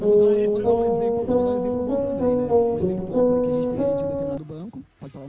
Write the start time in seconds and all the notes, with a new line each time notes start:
0.00 G#3
0.64 A#3
1.27 B3
1.88 C#4
2.19 B3
2.48 A#3
2.81 F#3
3.13 B3
3.77 C#4